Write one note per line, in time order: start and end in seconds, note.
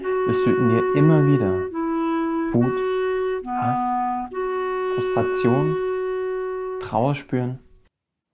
0.00 1.70 F#4
1.70 2.56 E4
2.58 3.41 F#4
3.41 4.27 B3
4.31 6.88 F#4